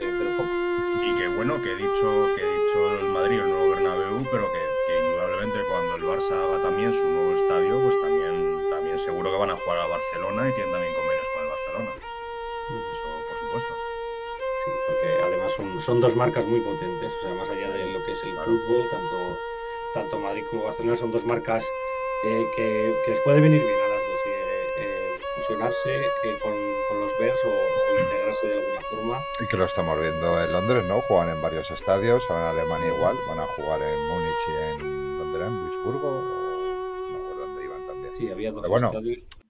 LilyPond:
\new Staff \with { instrumentName = "violin" } { \time 4/4 \tempo 4 = 50 f'4. g'8 gis'8 g'4 c''8~ | c''8 b'8 g'2. | c''2 ais'2 | c''4 ais'2.~ |
ais'2 c''2~ | c''4 cis''4 c''2 | cis''2~ cis''8 b'4. | ais'4 fis'2. | }